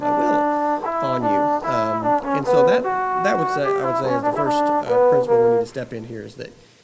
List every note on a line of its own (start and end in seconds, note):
0.00 0.81 D4
0.85 1.21 E4
1.21 1.61 D4
1.63 2.02 E4
2.02 2.22 D4
2.23 2.43 C#4
2.45 2.84 B3
2.84 3.63 F#4
3.63 3.83 G4
3.83 4.04 E4
4.07 4.22 C#4
4.22 4.33 D4
4.35 4.45 E4
4.45 4.85 D4
4.87 5.25 B3
5.25 5.66 A#3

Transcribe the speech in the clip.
my will on you. Um, and so that that would say I would say is the first uh, principle we need to step in here is that